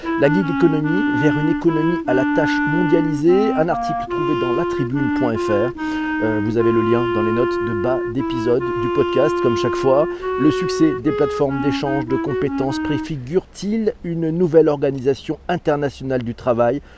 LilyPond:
\new Staff \with { instrumentName = "clarinet" } { \time 4/4 \tempo 4 = 147 e'8 d'8 cis'4 d'2 | e'4 d'2. | c'4 ais4 f'2 | d'4 f'4 dis'2 |
f'1 | e'4 f'2.~ | f'4 fis'2 gis'4 | cis'4 dis'8 e'8 fis'8 cis'8 dis'4 | }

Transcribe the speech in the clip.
La gig économie vers une économie à la tâche mondialisée, un article trouvé dans latribune.fr. Euh, vous avez le lien dans les notes de bas d'épisode du podcast, comme chaque fois. Le succès des plateformes d'échange de compétences préfigure-t-il une nouvelle organisation internationale du travail